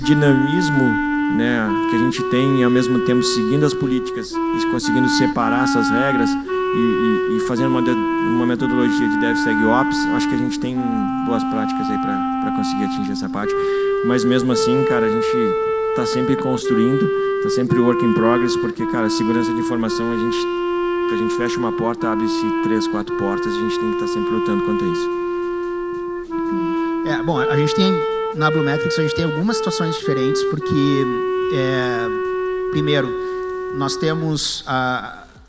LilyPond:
\new Staff \with { instrumentName = "clarinet" } { \time 4/4 \tempo 4 = 56 d'4. e'8 fis'2 | e'8 d'8 cis'4 fis'4 e'4 | d'2 c'2~ | c'8 g'4 a'2 g'8~ |
g'8 f'4 e'4 f'4.~ | f'8 e'4 f'2~ f'8~ | f'8 e'4 a'4 ais'4 a'8 | g'8 fis'2.~ fis'8 | }